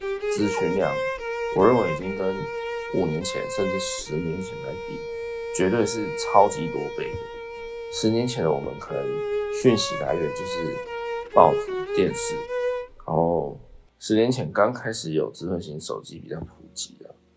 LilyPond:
\new Staff \with { instrumentName = "violin" } { \time 4/4 \tempo 4 = 149 g'8 gis'8 ais'4 c''4 ais'4 | c''4 ais'2. | c''2 ais'2~ | ais'1~ |
ais'1~ | ais'2 gis'2 | cis''4 b'2 ais'4 | gis'4 fis'8 gis'8 ais'4 b'4 | }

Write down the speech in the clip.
资讯量，我认为已经跟五年前甚至十年前来比，绝对是超级多倍的。十年前的我们可能讯息来源就是报纸、电视，然后。十年前刚开始有智慧型手机比较普及了，